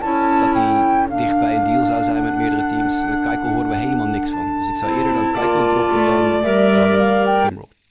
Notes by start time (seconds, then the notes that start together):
0.00 C#4 E4 A4 A5
0.54 G5
1.08 D4 F5
2.13 F#5
4.31 A5
4.82 C4 E4
5.34 A#3 F4 D5
5.90 A3
6.42 G3 A#4 E5
6.98 F5
7.25 G5